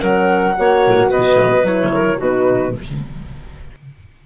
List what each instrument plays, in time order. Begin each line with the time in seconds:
0.00 bassoon F#3, horn C#4, clarinet A#4, flute F#5
0.55 bassoon A#3, horn F#4, clarinet C#5
1.08 bassoon B3, clarinet B4, flute D#5
1.63 bassoon F#3, horn E4, flute C#5
1.92 clarinet A#4
2.17 bassoon B2, horn D#4, clarinet F#4, flute B4